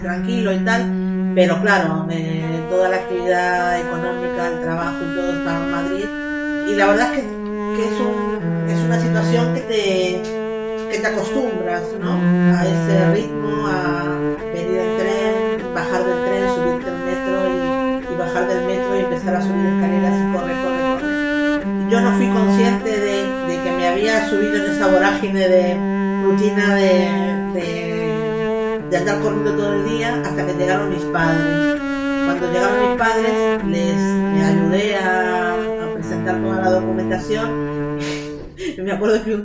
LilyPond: \new Staff \with { instrumentName = "cello" } { \time 4/4 \tempo 4 = 50 fis2 ais4 b4 | cis'4 d'4 gis4 e4 | a2 f8 e8 d4 | a4 b4 c'4 b4 |
g4 c'8 d'8 g4 c'4 | d'4 g2 a4 | d2 d'8 cis'8 b8 a8 | g4 a4 a,4 d4 | }